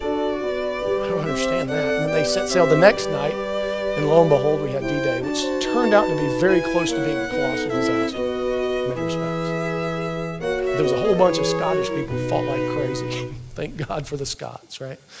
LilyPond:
<<
  \new Staff \with { instrumentName = "violin" } { \time 4/4 \tempo 4 = 144 d''2. e''4 | fis''4 g''8 fis''8 e''4 d''4~ | d''2.~ d''8 g''8~ | g''8 a''2. gis''8~ |
gis''8 fis''2 e''4 dis''8~ | dis''4. e''2~ e''8~ | e''4 fis''8 e''8 dis''4 cis''4~ | cis''4 b'2. | }
  \new Staff \with { instrumentName = "horn" } { \time 4/4 a'4 b'2 c''4 | d''2 c''4 b'4~ | b'2.~ b'8 c''8~ | c''8 d''8 c''8 b'2~ b'8~ |
b'8 cis''4 b'8 a'4. b'8~ | b'1~ | b'4 cis''4. b'4. | ais'4 fis'2. | }
  \new Staff \with { instrumentName = "viola" } { \time 4/4 fis'2 g'2 | a'4 g'2.~ | g'1~ | g'8 fis'2. e'8~ |
e'4. dis'4 e'4 fis'8~ | fis'4. gis'2~ gis'8~ | gis'4 fis'4. gis'16 a'16 gis'4 | fis'8 e'8 dis'2. | }
  \new Staff \with { instrumentName = "tuba" } { \time 4/4 d'4 b4 g4 c'4~ | c'4 b4 c'4 g4~ | g2.~ g8 e'8~ | e'8 d'4 dis'2 e'8~ |
e'8 ais4 b4 c'4 b8~ | b4. e2~ e8~ | e4 ais4 b4 e4 | fis4 b,2. | }
>>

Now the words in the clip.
I don't understand that. And then they set sail the next night, and lo and behold, we had D Day, which turned out to be very close to being a colossal disaster in many respects. There was a whole bunch of Scottish people who fought like crazy. Thank God for the Scots, right?